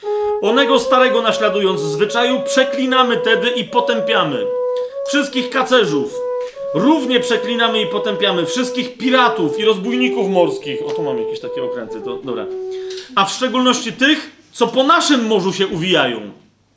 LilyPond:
\new Staff \with { instrumentName = "horn" } { \time 4/4 \tempo 4 = 147 gis'4 ais'4 c''4 cis''4 | gis'4 cis''2 b'4~ | b'4 cis''4. b'4. | cis''4 b'8 a'8 gis'4 b'4 |
cis''4 b'2.~ | b'2 a'2 | g'2 a'2 | b'4 a'8 g'8 fis'2 | }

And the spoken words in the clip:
Onego starego naśladując zwyczaju, przeklinamy tedy i potępiamy wszystkich kacerzów. Równie przeklinamy i potępiamy wszystkich piratów i rozbójników morskich. O, tu mam jakieś takie okręty, to dobra. A w szczególności tych, co po naszym morzu się uwijają,